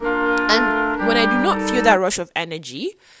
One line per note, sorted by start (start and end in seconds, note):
0.00 0.46 A#3
0.00 1.49 D4
0.00 0.97 F4
0.00 1.97 A#4
0.46 0.95 A3
0.97 1.97 G3
0.97 1.47 G4
1.49 1.97 D#4
1.49 1.97 A4